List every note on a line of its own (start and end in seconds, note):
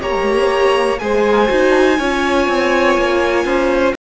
0.00 1.00 A#3
0.00 0.98 G4
0.00 1.00 C#5
0.00 0.98 A#5
0.98 1.49 G#3
0.98 1.47 G#4
0.98 1.98 C5
0.98 3.93 G#5
1.47 1.99 D#4
1.47 1.96 F#4
1.98 2.48 C#4
1.98 3.95 F4
1.98 3.45 C#5
2.48 2.97 C4
2.97 3.45 A#3
3.45 3.94 C#4
3.45 3.94 C5